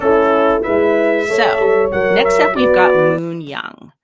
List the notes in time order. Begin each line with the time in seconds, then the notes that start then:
0.00 A3 C#4 E4 A4
0.62 G#3 E4 B4 E5
1.28 A3 A4 C#5
1.59 G3
1.91 F#3 A#4 F#5
2.24 E5
2.52 B3 F#4 B4 D5